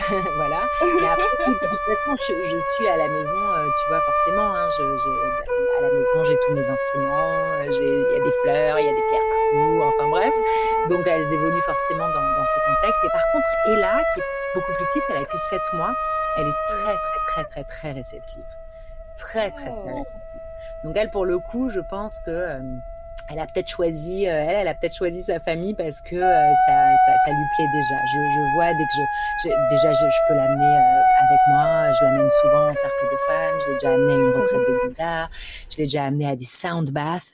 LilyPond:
\new Staff \with { instrumentName = "flute" } { \time 4/4 \tempo 4 = 55 d''2 cis''4 d''4~ | d''4 b'4 cis''4 b'4 | a'2 cis''4 dis''4 | e''4 cis''4 dis''2 |
e''1~ | e''1 | fis''4 gis''2 e''4 | fis''4 e''8 d''8 cis''4 b'4 | }